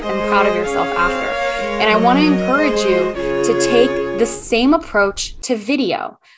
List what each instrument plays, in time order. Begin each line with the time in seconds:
0.00 cello G#3, viola G#4, violin C5 D#5
0.63 cello C#4, violin C#5 F5
0.94 cello C4
1.27 cello A#3, viola A#4
1.60 cello G#3
1.90 cello F#3, violin D#5
2.52 cello G#3, viola G#4, violin C5
2.85 viola F#4
3.13 cello C#3, viola F4, violin G#4 C#5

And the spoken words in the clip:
and proud of yourself after. And I want to encourage you to take the same approach to video,